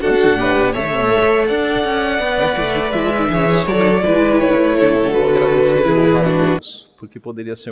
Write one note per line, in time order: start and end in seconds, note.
0.00 0.73 D4
0.00 0.37 F#4
0.00 0.37 A4
0.00 0.73 F#5
0.37 0.74 G4
0.37 0.72 B4
0.72 1.49 A3
0.72 2.20 A4
0.72 1.46 C#5
0.72 1.46 E5
1.46 1.84 D4
1.46 3.30 D5
1.46 2.91 F#5
1.84 2.19 C#4
2.19 2.55 B3
2.19 3.30 B4
2.56 2.91 A3
2.91 3.28 G#3
2.91 3.64 E5
3.29 3.65 E3
3.29 3.66 G#4
3.29 4.04 C#5
3.67 4.04 F#3
3.67 4.01 A4
3.67 4.40 D5
4.01 4.42 G#3
4.01 5.10 E4
4.01 4.77 B4
4.40 5.14 A3
4.40 5.13 C#5
4.78 5.86 A4
5.10 5.85 D3
5.10 5.83 F#4
5.10 6.59 B4
5.83 6.58 E3
5.83 6.20 E4
5.83 6.23 G#4
6.24 6.59 D4
6.24 6.59 F#4